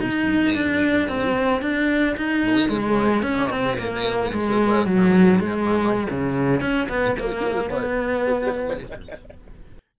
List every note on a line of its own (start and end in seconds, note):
0.00 0.54 D#4
0.54 1.08 D4
1.08 1.61 C4
1.61 2.15 D4
2.16 2.69 D#4
2.69 3.22 G#3
3.22 3.49 C#4
3.50 3.77 C4
3.77 4.31 A#3
4.32 4.86 G#3
4.86 5.39 F#3
5.39 6.07 G#3
6.10 6.60 C#3
6.60 6.87 C#4
6.88 7.15 B3
7.18 7.70 A#3
7.70 8.78 B3